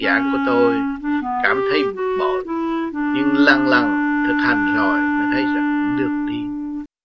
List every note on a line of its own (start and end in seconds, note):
0.00 0.98 C#4
0.99 1.21 D4
1.21 1.46 B3
1.46 1.93 G4
1.93 2.42 F#4
2.44 2.91 E4
2.91 6.85 D4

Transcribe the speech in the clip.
giảng của tôi cảm thấy bực bội, nhưng lần lần thực hành rồi mới thấy rằng đường đi